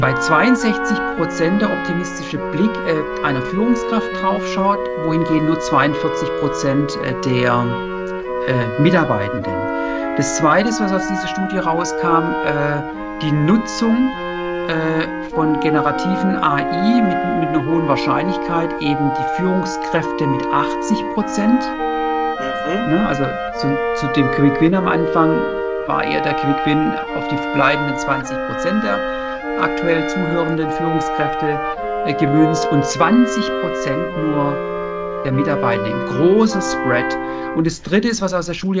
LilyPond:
<<
  \new Staff \with { instrumentName = "flute" } { \time 4/4 \tempo 4 = 51 cis''1 | dis''4 cis''2 dis''4 | e''4 fis''2 gis''4~ | gis''4 fis''4 f''4 gis''4 |
g''8 gis''8 ais''4 gis''8 g''8 f''4~ | f''4 dis''4 g''4 ais''4 | gis''2 g''4 f''4 | dis''4 d''2 c''4 | }
  \new Staff \with { instrumentName = "oboe" } { \time 4/4 f'8 fis'8 gis'4 ais'8 b'8 cis''4 | b'2 ais'4 b'4 | ais'8 gis'8 fis'4 ais'4 c''4~ | c''4 ais'4 gis'4 ais'4~ |
ais'2 dis''2 | d''4 ais'4 dis''4 f''4 | dis''4 f''4 dis''8. d''16 c''4~ | c''2 b'4 g'4 | }
  \new Staff \with { instrumentName = "clarinet" } { \time 4/4 cis'2 fis'2~ | fis'4 gis'4 fis'2 | e'4 dis'2. | f'8 dis'8 cis'8 dis'8 f'2 |
dis'4 f'4 dis'4 c''4 | ais'8 gis'8 g'4 ais'2 | c''4 ais'2 gis'4 | g'4 gis'4 g'8 f'8 e'4 | }
  \new Staff \with { instrumentName = "bassoon" } { \time 4/4 ais4 f4 fis8 gis8 ais8 fis8 | b4 e4 fis4 b4 | cis'4 dis'4 dis4 gis4 | f4 ais8 c'8 cis'4 d'4 |
dis'4 d'4 c'8 ais8 gis4 | ais4 dis4 dis'4 d'4 | c'4 d'4 dis'4 gis8 ais8 | c'4 f4 g4 c4 | }
>>